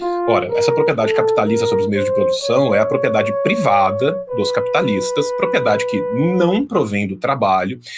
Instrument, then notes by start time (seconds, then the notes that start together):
horn
0.00 F4
0.48 A#4
0.98 A4
1.43 A#4
1.94 C5
2.40 C#5
4.27 B4